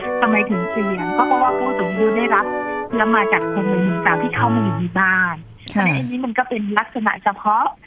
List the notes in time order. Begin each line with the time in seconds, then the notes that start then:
0.00 B3 F#4 B4 D5
0.49 C#4 E4 A4 E5
0.72 G4
0.95 D4 F#4 F#5
1.43 G3 B4 E5
1.94 A3 C#4 A4
2.17 G4
2.38 B3 D4 F#4 D5
2.64 G#4
2.89 A3 E4 A4 C#5
3.38 E3 B4
3.62 B3
3.86 E4 G#4
4.07 D4
4.35 A2 C#4 E4 A4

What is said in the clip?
ทำไมถึงเสี่ยง ก็เพราะว่าผู้สูงอายุได้รับเชื้อมาจากคนวัยหนุ่มสาวที่เข้ามาอยู่ในบ้านเพราะค่ะฉะนั้นอันนี้มันก็เป็นลักษณะเฉพาะ